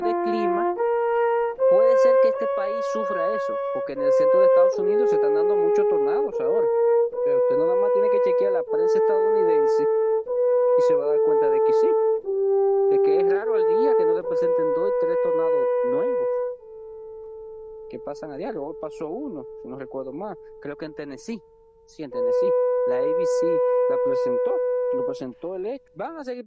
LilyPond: \new Staff \with { instrumentName = "horn" } { \time 4/4 \tempo 4 = 76 f'4 ais'4 c''4 cis''4~ | cis''4 c''4 gis'2 | ais'4 b'2 a'4~ | a'4 b'4 a'4. g'8~ |
g'4 a'4 b'2~ | b'4 a'2.~ | a'1 | b'1 | }